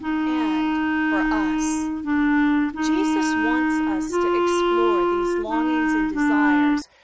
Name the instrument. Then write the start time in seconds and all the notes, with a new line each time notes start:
clarinet
0.00 D#4
2.03 D4
2.73 D#4
4.09 F4
5.46 D#4
6.12 D4